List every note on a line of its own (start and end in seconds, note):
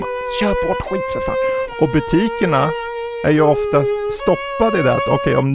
0.00 0.83 B4
0.86 1.67 C5
1.67 3.34 A#4
3.36 4.18 G#4
4.18 5.43 C#5